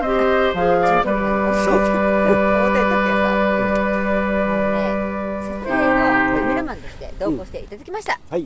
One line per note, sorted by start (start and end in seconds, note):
0.00 0.50 C4
0.00 0.55 G4
0.00 0.76 C5
0.00 0.52 D#5
0.53 1.03 F3
0.53 1.04 G#4
0.53 1.04 F5
0.81 1.06 D5
1.04 5.66 G3
1.04 5.66 G4
1.04 5.68 B4
1.04 5.63 D5
5.63 6.66 C3
5.63 6.66 D#4
5.63 6.68 G4
5.63 6.63 C5